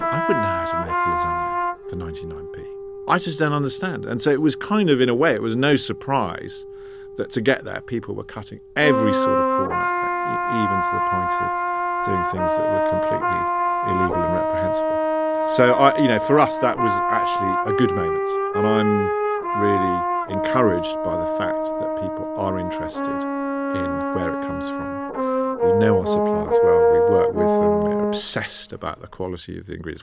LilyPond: \new Staff \with { instrumentName = "trombone" } { \time 4/4 \tempo 4 = 68 e'4 f'4 g'2~ | g'1~ | g'2 c'4 f'4~ | f'2 dis'4 f'4 |
dis'2. f'4 | g'4 gis'4 f'4 dis'4~ | dis'2 cis'2~ | cis'8 c'8 ais8 gis8 ais4 gis4 | }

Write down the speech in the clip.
I wouldn't know how to make a lasagna for 99p. I just don't understand. And so it was kind of, in a way, it was no surprise that to get there, people were cutting every sort of corner, uh, even to the point of doing things that were completely illegal and reprehensible. So, I, you know, for us, that was actually a good moment. And I'm really encouraged by the fact that people are interested in where it comes from we know our suppliers well. We work with them. We're obsessed about the quality of the ingredients.